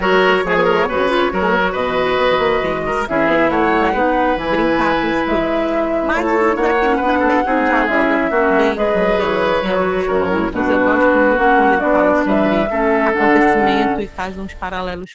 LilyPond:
<<
  \new Staff \with { instrumentName = "flute" } { \time 4/4 \tempo 4 = 137 cis''1 | dis''2. e''4 | fis''2 gis''2 | e''2 cis''4 fis''4~ |
fis''2 e''2 | dis''4 cis''2. | b'2 fis''4 d''4 | e''2 fis''2 | }
  \new Staff \with { instrumentName = "oboe" } { \time 4/4 ais'4 gis'8 ais'8 b'4 ais'4 | b'2~ b'8 ais'8 gis'4 | cis''4 b'2.~ | b'2 a'4 cis''4 |
b'8 a'8 gis'2 fis'4 | b'2. ais'4 | fis'1 | b'4 a'2. | }
  \new Staff \with { instrumentName = "clarinet" } { \time 4/4 fis'4 gis'4 fis'8 f'8 fis'4~ | fis'2. e'4~ | e'4 dis'4 e'2~ | e'2.~ e'8 cis'8 |
d'4 dis'4 e'4 cis'4 | gis'2 fis'4. e'8 | d'2 cis'4 d'4~ | d'4 cis'4 d'4 cis'4 | }
  \new Staff \with { instrumentName = "bassoon" } { \time 4/4 fis4 f4 cis4 fis4 | b,4 b8 ais8 gis4 cis'8 b8 | a4 b4 e2 | gis2 a4 ais4 |
b4 c'4 cis'4 ais4 | gis8 fis8 e4 fis4 fis,4 | b,4 b4 ais4 b4 | g4 a4 d2 | }
>>